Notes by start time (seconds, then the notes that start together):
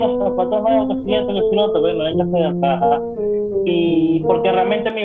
0.00 B3
0.68 C4
1.08 B3
1.36 A3
2.12 F3
2.81 A#3
3.15 G#3
3.51 G3
3.86 D#3
4.23 A#3